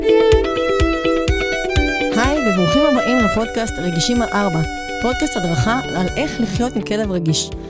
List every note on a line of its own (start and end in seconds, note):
0.02 0.44 A4
0.44 1.28 E5
1.28 1.68 F#5
1.68 2.11 G5
2.13 2.35 F#5
2.35 2.56 E5
2.56 2.96 D5
2.96 3.39 E5
3.40 6.80 F#5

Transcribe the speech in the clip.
היי, וברוכים הבאים לפודקאסט רגישים על ארבע. פודקאסט הדרכה על איך לחיות עם כלב רגיש,